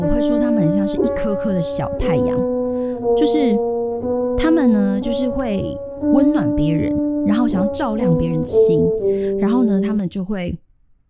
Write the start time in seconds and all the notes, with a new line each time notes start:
0.00 D4
1.00 C#4
2.00 B3
3.01 A#3
4.01 B3
5.01 C#4
6.00 D4
7.53 C#4
7.98 B3
8.50 A3
8.99 G3